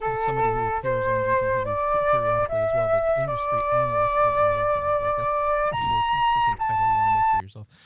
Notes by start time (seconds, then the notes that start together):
0.00 A4
0.83 C5
1.65 D5
2.48 E5
3.27 D5
5.72 A#5
6.58 A5